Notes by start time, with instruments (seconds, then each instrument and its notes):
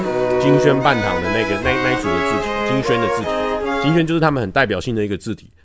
0.00 cello B2, trombone D#4, viola F#4, violin B4
0.80 cello B3, viola B4, violin F#5
1.22 trombone E4, cello E4, violin G#5
1.62 cello D#4, trombone F#4, viola C5, violin F#5
2.02 cello C#4, trombone G#4, viola C#5, violin E5
2.41 cello G#3, viola C5, violin D#5
2.82 cello A#3, trombone F4, viola A#4, violin C#5
3.21 cello C4, trombone D#4, viola G#4, violin D#5
3.61 cello C#4, trombone C#4, violin F5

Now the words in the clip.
金萱半堂的那个那那一组的字体啊，金萱的字体啊，金萱就是他们很代表性的一个字体。